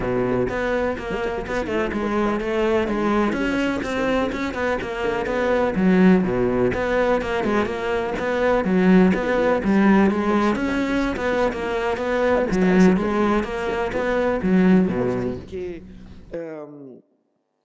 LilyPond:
\new Staff \with { instrumentName = "cello" } { \time 4/4 \tempo 4 = 125 b,4 b4 ais4 b8 a8 | gis4 a4 gis4 cis'4 | c'4 cis'8 b8 ais4 b4 | fis4 b,4 b4 ais8 gis8 |
ais4 b4 fis4 b4 | g4 gis4 cis'4~ cis'16 b8. | ais4 b4 fis4 gis4 | ais4 b4 fis4 b,4 | }